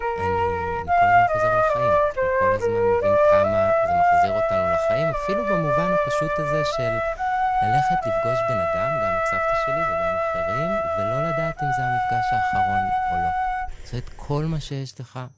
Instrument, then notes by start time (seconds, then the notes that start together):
flute
0.00 A#4
0.86 F5
1.28 D#5
1.69 D5
2.16 C5
2.60 A#4
3.01 D5
3.43 E5
3.86 F5
4.26 E5
5.12 D5
6.72 E5
7.16 F#5
8.01 E5
11.56 F#5